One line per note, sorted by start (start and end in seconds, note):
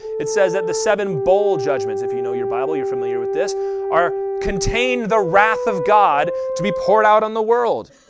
0.00 0.97 A4
0.97 5.04 G4
5.08 6.09 B4
6.11 7.12 C5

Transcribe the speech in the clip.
it says that the seven bowl judgments, if you know your Bible, you're familiar with this, are contain the wrath of God to be poured out on the world.